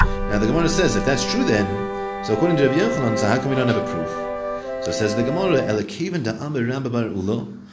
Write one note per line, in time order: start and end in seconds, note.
0.00 2.28 G3
0.00 5.77 G4
0.00 2.32 B4
0.00 2.31 D5
2.30 3.45 C4
2.30 3.44 C5
2.30 3.46 E5
3.44 4.61 B3
3.44 4.60 D5
3.44 4.62 D5
4.61 5.76 C4
4.61 5.77 C5
4.61 5.77 E5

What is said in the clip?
Now the Gemara says if that's true, then so according to Rav Yochanan, so how come we don't have a proof? So it says the Gemara, Elakivan da Amar Rabba Bar Ula,